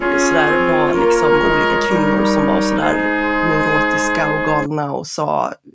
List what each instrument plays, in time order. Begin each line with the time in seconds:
0.00 bassoon C#4, clarinet F4, oboe G#4, flute C#5
0.48 bassoon C4
0.94 bassoon A#3, oboe A#4
1.41 bassoon G#3
1.88 bassoon G3, clarinet D#4
2.80 bassoon G#3, oboe G#4, flute C5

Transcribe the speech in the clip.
sådär var liksom olika kvinnor som var sådär neurotiska och galna och sa